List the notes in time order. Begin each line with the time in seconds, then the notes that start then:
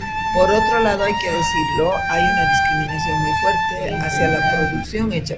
0.00 A5
0.98 A#5
1.91 G5
2.88 A5
3.90 G5